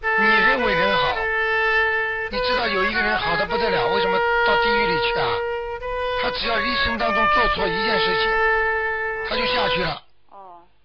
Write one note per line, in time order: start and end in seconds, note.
0.03 0.58 A4
0.58 1.14 B4
1.14 2.31 A4
2.32 2.61 B4
2.62 2.91 C#5
2.92 3.20 F#4
3.20 3.48 G#4
3.48 5.80 A#4
5.80 6.39 B4
6.42 6.98 C#5
6.98 7.57 D5
7.57 9.32 A4
9.32 9.90 B4